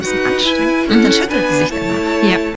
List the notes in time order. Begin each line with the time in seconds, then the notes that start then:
0.00 D#4 F#4 B4 F#5
0.43 E4 G#5
0.85 C#4 A4 F#5
1.27 B3 D4 B4 G#5
1.69 A3 E4 C#5 A5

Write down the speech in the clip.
bisschen anstrengend, Mhm. dann schüttelt die sich danach. Ja.